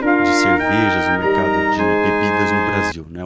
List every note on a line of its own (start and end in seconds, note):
0.00 0.58 D4
0.00 0.58 F4
0.00 1.76 A#4
0.00 0.59 F5
0.58 1.17 D#4
0.58 2.92 D#4
0.58 1.17 G5
1.21 1.76 G3
1.21 1.78 A#5
1.76 2.92 G#3
1.76 2.92 C5
1.76 2.92 G#5